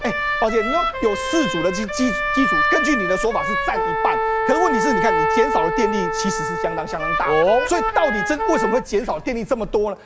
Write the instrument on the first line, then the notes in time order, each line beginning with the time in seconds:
oboe
0.00 D5
0.48 E5
0.93 C5
1.87 D5
3.29 C#5
3.74 A4
6.98 D5
7.21 C#5
7.46 B4
7.72 A4
7.92 G#4
8.38 A4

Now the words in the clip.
哎，抱歉，你用有四组的机机机组，根据你的说法是占一半，可是问题是你看你减少的电力其实是相当相当大哦，所以到底这为什么会减少电力这么多呢？